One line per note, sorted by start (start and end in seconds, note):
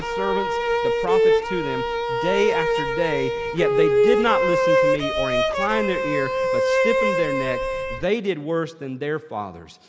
0.00 1.06 A#4
1.06 1.42 A4
1.42 3.56 A#4
3.58 4.26 G#4
4.26 4.98 C5
4.99 5.53 D#5
5.53 5.68 C#5
5.68 8.00 C5